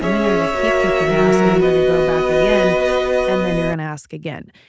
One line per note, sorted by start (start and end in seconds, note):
0.00 0.54 C#4
0.00 0.53 G#4
0.00 1.09 C#5
0.00 1.61 E5
0.53 1.07 A#3
0.53 3.74 F#4
1.09 1.59 F#3
1.09 1.59 A#4
1.59 3.73 B3
1.59 3.74 B4
1.59 3.74 D#5